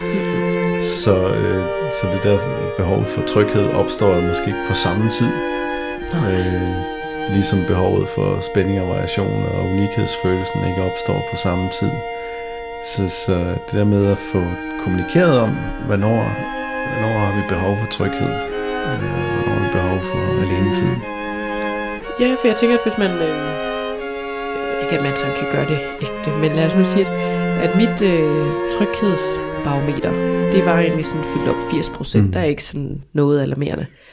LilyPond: <<
  \new Staff \with { instrumentName = "violin" } { \time 4/4 \tempo 4 = 60 c''4 d''2 dis''4 | f''8 g''8 gis''4 g''2 | f''1~ | f''2 g''2 |
gis''2 f''8 fis''8 gis''4 | ais''4 gis''4 fis''2 | f''2 dis''4 f''4 | cis''2 c''4 ais'4 | }
  \new Staff \with { instrumentName = "violin" } { \time 4/4 a'4 ais'2 dis'4 | gis'8 ais'8 b'4 ais'2~ | ais'1~ | ais'1 |
c''2 gis'4 cis''4~ | cis''4 c''4 cis''4 dis''4 | cis''2 c''2 | ais'2 a'4 f'4 | }
  \new Staff \with { instrumentName = "viola" } { \time 4/4 f'4. g'8 gis'4 fis'4 | f'2. dis'4 | d'1~ | d'2 dis'2~ |
dis'2 cis'8 dis'8 f'4 | fis'8 f'8 dis'4 ais'4 gis'4~ | gis'2. a'4 | f'4 fis'8 dis'8 c'8 cis'16 dis'16 cis'4 | }
  \new Staff \with { instrumentName = "cello" } { \time 4/4 f4 ais2 c'4 | cis'4 d'4 dis'4 dis4 | ais1~ | ais2 dis'4 cis'4 |
c'4 gis4 cis'8 c'8 ais8 cis'8 | fis4 gis4 ais4 c'4 | cis'2 gis8 fis8 f4 | ais4 dis4 f4 ais,4 | }
>>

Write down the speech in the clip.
Mm-hmm. Så, øh, så det der behov for tryghed opstår måske ikke på samme tid. Øh, ligesom behovet for spænding og variation og unikhedsfølelsen ikke opstår på samme tid. Så, så det der med at få kommunikeret om, hvornår, hvornår har vi behov for tryghed, øh, hvornår har vi behov for alenetid. Ja, for jeg tænker, at hvis man... Øh, ikke at man sådan kan gøre det ægte, men lad os nu sige, at, at mit øh, tryghedsbarometer, det var egentlig sådan fyldt op 80%. Mm. Der er ikke sådan noget alarmerende.